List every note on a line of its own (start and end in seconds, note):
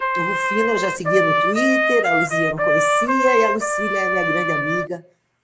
0.00 1.01 C5
1.05 1.54 D5
1.54 2.03 D#5
2.03 2.29 F5
2.29 2.55 D#5
2.58 3.07 D5
3.07 3.58 C5
3.60 4.87 D5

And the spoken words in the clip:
O Rufino eu já seguia no Twitter, a Luzia eu não conhecia, e a Lucília é minha grande amiga,